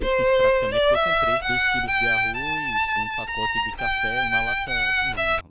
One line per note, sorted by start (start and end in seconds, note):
0.02 0.72 C5
0.72 0.94 D5
0.94 1.41 E5
1.41 1.87 F#5
1.87 2.34 G5
2.34 3.27 A5
3.27 3.74 A#5
3.78 4.66 G5
4.66 5.13 F#5
5.16 5.40 E5